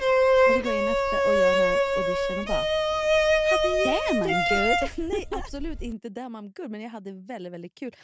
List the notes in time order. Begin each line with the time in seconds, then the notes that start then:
0.00 C5
0.64 C#5
2.46 D#5
4.27 F5